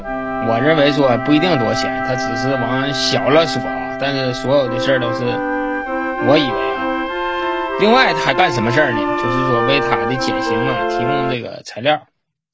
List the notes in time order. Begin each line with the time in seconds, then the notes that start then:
0.00 C3 G4 E5
0.07 C4
4.61 C4 E4 C5
5.22 B3 D4 G5
5.85 C4 E4 C5
6.14 D4 F4
6.47 E4 G4
6.75 C4 E4
7.07 F4 A5
7.39 E4
7.67 G4 A#5
8.30 F4 A5
8.59 E4
8.90 D4 D5
9.21 C4
9.54 A#3 G5
10.12 C4 E4 C5
10.44 A#3
10.72 A3 F4 F5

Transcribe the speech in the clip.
我认为说不一定多钱，他只是往小了说啊。但是所有的事儿都是，我以为啊。另外他还干什么事儿呢？就是说为他的减刑啊提供这个材料。